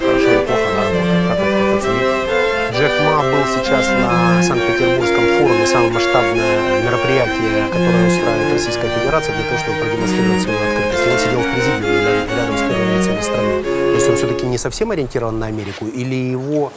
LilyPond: <<
  \new Staff \with { instrumentName = "violin" } { \time 4/4 \tempo 4 = 132 c''8 d''8 e''4 d''2 | e''4 f''4 g''4 e''4 | f''4 gis''4 g''4 f''4 | gis''4 f''4 gis''8 g''4.~ |
g''4 gis''2~ gis''8 g''8~ | g''2 ais''4 gis''4 | f''4 fis''4 f''4 fis''8 f''8 | dis''2 cis''2 | }
  \new Staff \with { instrumentName = "violin" } { \time 4/4 g'4 c''2 b'4 | c''2 d''4 c''4~ | c''2 cis''8 c''8 ais'4 | c''4 cis''4 c''4 cis''4 |
c''2. d''4 | ais'2. c''4~ | c''4 ais'4 gis'4 cis''4~ | cis''4 c''4 gis'2 | }
  \new Staff \with { instrumentName = "viola" } { \time 4/4 e'4 a'2 g'4~ | g'4 a'4 g'2 | c'4 f'2.~ | f'1 |
e'4 f'2. | dis'1 | f'8 dis'8 cis'8 dis'8 f'8 dis'8 cis'4 | ais'4 gis'8 fis'8 f'2 | }
  \new Staff \with { instrumentName = "cello" } { \time 4/4 c'8 b8 a8 g8 f4 g4 | c'4 b8 a8 b4 c'4 | gis8 g8 f4 ais8 c'8 cis'4 | c'4 ais4 c'4 ais4 |
c'4 f4 d4 ais,4 | dis2 fis4 gis4 | a4 ais8 c'8 cis'8 c'8 ais8 gis8 | fis4 gis4 cis2 | }
>>